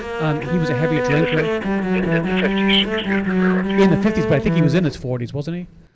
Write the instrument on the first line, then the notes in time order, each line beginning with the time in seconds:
cello
0.00 A#3
0.44 B3
1.40 A3
1.64 G3
1.82 F#3
2.05 E3
2.24 F#3
2.43 G3
2.84 A3
3.04 G3
3.25 F#3
3.63 G3
4.04 A3
4.44 E3